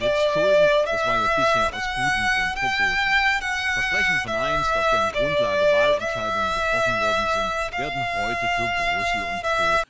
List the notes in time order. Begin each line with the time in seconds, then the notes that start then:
0.00 D5
0.86 E5
1.72 F#5
2.56 G5
3.41 F#5
4.27 E5
5.14 D5
5.99 E5
7.72 F5
9.43 E5